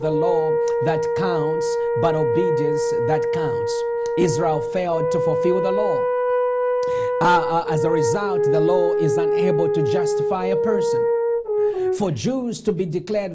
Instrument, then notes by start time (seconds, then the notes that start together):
horn
0.00 A#4
4.89 B4
7.65 A#4
8.19 G#4
10.39 A#4
11.45 G#4
11.73 F#4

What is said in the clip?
the law that counts, but obedience that counts. Israel failed to fulfill the law. Uh, uh, as a result, the law is unable to justify a person. For Jews to be declared